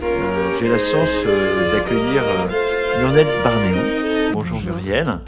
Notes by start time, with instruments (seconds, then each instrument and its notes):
0.00 tuba A#3, cello C#4, violin F4 A#4
0.33 violin G4
0.61 tuba G#3, cello D#4, violin G#4 C5
1.24 tuba G3, cello F4, violin D5
1.57 tuba F3
1.85 tuba G3, cello A#3, violin A#4 D#5
2.48 tuba A3, cello F4, violin C5 F5
3.08 tuba A#3, violin A#4 D5
3.72 tuba C4, cello D#4, violin D#5
4.02 violin A4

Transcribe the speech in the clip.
euh, j'ai la chance euh, d'accueillir Muriel Barnéou. Bonjour, Muriel.